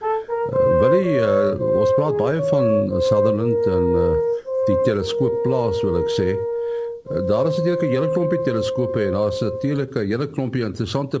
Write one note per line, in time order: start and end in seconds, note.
0.01 0.27 A4
0.28 0.52 A#4
0.52 1.02 C5
1.02 1.55 C#5
1.58 2.05 C5
2.05 2.31 G#4
2.35 2.87 C#5
2.89 3.37 C5
3.37 4.42 A#4
4.44 4.97 C5
4.98 7.05 A#4
7.05 9.88 C5